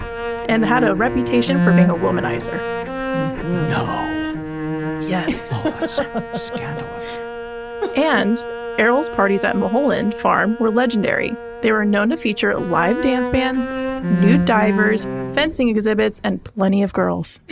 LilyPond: \new Staff \with { instrumentName = "cello" } { \time 4/4 \tempo 4 = 124 ais4 dis4 ais,4 f4 | ais,4 ais4 c'4 ais4 | dis'4 dis2 ais4~ | ais1~ |
ais1~ | ais1~ | ais2 b2 | c'4 f4 g4 c4 | }